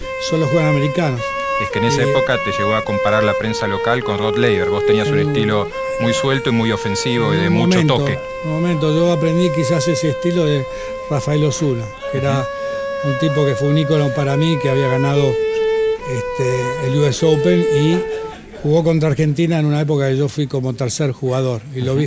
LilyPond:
\new Staff \with { instrumentName = "violin" } { \time 4/4 \tempo 4 = 105 c''2 cis''4 ais'8 c''8 | cis''4 c''4 ais'4 gis'4~ | gis'2 c''4 ais'4~ | ais'2 c''2~ |
c''1~ | c''4 cis''2.~ | cis''4 b'4. a'4. | b'2 a'2 | }